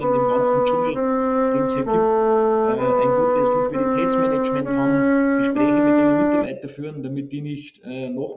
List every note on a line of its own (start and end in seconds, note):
0.00 0.92 B3
0.93 1.85 C4
1.85 2.77 A3
2.77 3.69 B3
3.72 4.63 C4
4.63 5.54 C#4
5.54 6.46 D4